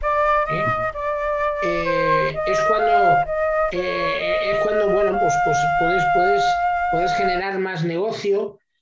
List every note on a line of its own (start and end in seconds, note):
0.01 0.45 D5
0.45 0.92 D#5
0.93 1.84 D5
1.84 2.31 C5
2.34 2.78 D#5
2.78 3.24 F5
3.25 3.71 D#5
3.74 4.19 C#5
4.19 5.11 D#5
5.11 7.42 F5